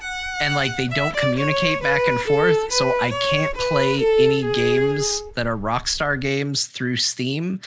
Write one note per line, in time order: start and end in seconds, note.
0.00 0.88 F#5
0.91 1.12 E5
1.14 1.36 D5
1.37 1.81 C#5
1.81 2.24 B4
2.25 2.69 A4
2.69 3.10 B4
3.10 3.53 C#5
3.54 3.98 B4
3.98 4.41 A4
4.41 5.29 G#4